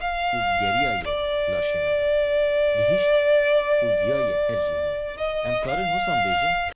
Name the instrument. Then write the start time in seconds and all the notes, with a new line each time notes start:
violin
0.00 F5
1.04 D5
5.17 D#5
5.67 F5